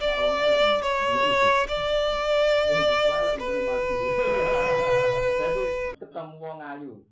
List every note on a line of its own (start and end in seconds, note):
0.00 0.82 D5
0.82 1.66 C#5
1.68 3.37 D5
3.39 5.93 B4